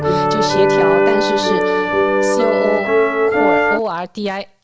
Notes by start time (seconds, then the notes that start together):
0.00 F#3 D4 A4
0.49 G3 G4 B4
1.42 F#3 A4 D5
1.89 G3 B4
2.38 E5
2.85 A3 C#4 A4
3.31 D4 F5